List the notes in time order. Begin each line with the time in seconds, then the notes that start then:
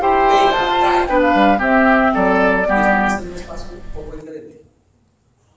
0.00 E4 G4 C5 G5
0.51 F4 A5
1.06 B3 D4 B4 G5
1.21 F5
1.34 G3
1.56 C4 G4 E5
2.14 F#3 A4 D5
2.65 G3 B3 G4